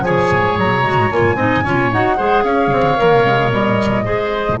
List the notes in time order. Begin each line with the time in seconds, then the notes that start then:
0.00 F3 G#4 C#5 G#5
0.57 F#3 A#5
0.82 G#3 F#4
1.11 A#3 F4 G#5
1.35 C4 D#4 D#5
1.63 C#4 F4 C#5
1.92 D#4 F#4 F#5
2.16 G#3 G#4 C5
2.44 C#4 C#5 F5
2.72 C4
2.95 A#3 A#4
3.25 G#3
3.52 G3 D#5
4.04 G#3 G#4 C5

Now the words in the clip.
cosas abandonadas en el campamento sirio, y tal como Dios lo había anunciado, por